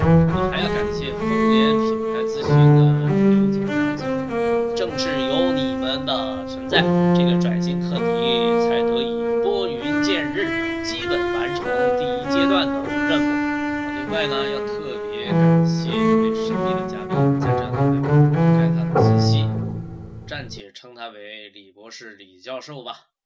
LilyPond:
\new Staff \with { instrumentName = "double bass" } { \time 4/4 \tempo 4 = 98 e8 fis8 gis4 a2 | d4 g4 d'8 c'8 ais4 | c'2. f4~ | f4 ais2. |
d'4 e'4 f'4 b4 | cis'4 d'2 gis4~ | gis4 e4 a4 fis4 | cis8 b,8 cis8 d8 e4 a,4 | }